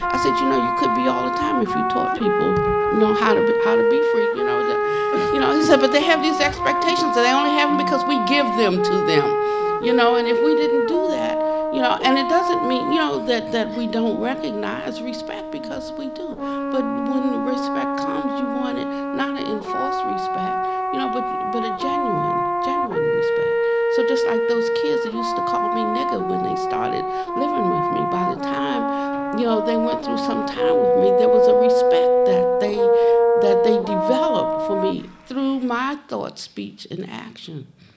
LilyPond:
\new Staff \with { instrumentName = "trombone" } { \time 4/4 \tempo 4 = 55 f'4. fis'8 gis'4 ais'4 | gis'4. fis'8 f'2 | gis'4 ais'4 dis'4 f'4 | dis'2. cis'4~ |
cis'2 fis'2 | f'4 ais'2 f'4 | fis'4 f'4 cis'4 dis'8 cis'8 | b2 ais4 dis'4 | }